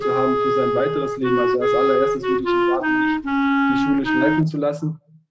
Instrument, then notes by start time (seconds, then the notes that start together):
clarinet
0.00 G#4
1.21 F#4
1.58 G#4
2.20 F#4
2.42 F4
2.79 D#4
3.23 C#4
4.02 D#4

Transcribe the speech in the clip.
zu haben für sein weiteres Leben. Also als allererstes würde ich ihm raten, nicht die Schule schleifen zu lassen.